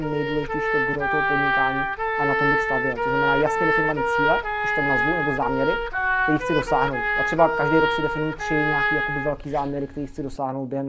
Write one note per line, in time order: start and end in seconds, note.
0.00 0.48 A#4
0.48 0.97 A4
0.99 1.97 G4
1.97 2.96 A4
2.96 3.44 A#4
3.44 3.94 A4
3.95 4.43 A#4
4.43 5.41 G#4
5.41 5.90 A#4
5.91 6.39 F#4
6.39 6.64 B4
6.66 6.90 A#4
6.92 7.37 G#4
7.37 8.35 A#4
8.38 9.36 G#4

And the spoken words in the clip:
nejdůležitější, to gro toho podnikání a na tom bych stavěl. To znamená jasně definované cíle, když tak nazvu, nebo záměry, který chci dosáhnout. Já třeba každý rok si definuji tři nějaký jakoby velký záměry, který chci dosáhnout během